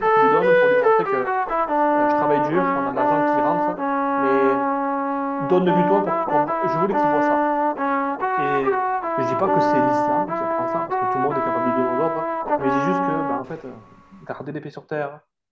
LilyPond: \new Staff \with { instrumentName = "trombone" } { \time 4/4 \tempo 4 = 143 a'4 b'4 a'8 g'8 fis'8 e'8 | d'2 cis'4 d'4~ | d'4 cis'2.~ | cis'4. d'4 e'8 d'8 e'8~ |
e'8 d'2 cis'4 fis'8~ | fis'8 g'16 fis'8. e'4 d'4.~ | d'8 e'4. fis'4 e'4~ | e'4.~ e'16 d'16 cis'2 | }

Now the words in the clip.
pour qu'il lui donne, pour lui montrer que euh, je travaille dur. On a de l'argent qui rentre, mais donne-lui toi pour que je voulais qu'il voit ça. Et je dis pas que c'est l'islam qui apprend ça, parce que tout le monde est capable de donner aux autres, mais je dis juste que, ben, en fait, euh, garder les pieds sur terre.